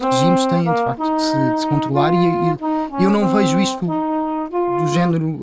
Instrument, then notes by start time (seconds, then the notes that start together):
saxophone
0.00 C4
0.63 A#3
0.97 D#4
1.91 F4
2.59 D#4
2.88 C#4
3.17 C4
3.84 D#4
4.48 F4